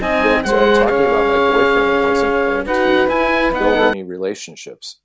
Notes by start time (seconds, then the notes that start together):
0.00 C4 D#4 D#5 G#5
0.43 G#3 G#4 C5 F#5
0.86 C#4 C#5 F5
2.65 D#4 F#4 B4 F#5
3.08 E4 G#5
3.52 B3 D#4 F#5
3.73 A4